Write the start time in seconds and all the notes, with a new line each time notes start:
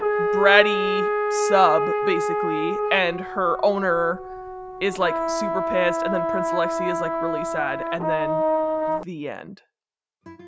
0.00 G#4
3.00 F#4
4.99 E4
8.00 D#4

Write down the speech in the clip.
bratty sub, basically. And her owner is like super pissed. And then Prince Alexei is like really sad. And then the end.